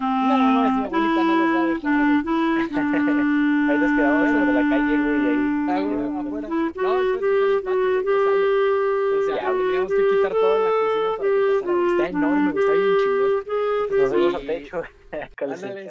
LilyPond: \new Staff \with { instrumentName = "clarinet" } { \time 4/4 \tempo 4 = 134 c'2 e'2 | d'4 e'4 d'2~ | d'1~ | d'2~ d'8 e'8 fis'4 |
g'4 fis'4 g'2~ | g'4 fis'4 g'4 a'4~ | a'4 g'4 f'4 d'4 | g'2 gis'4 g'8 f'8 | }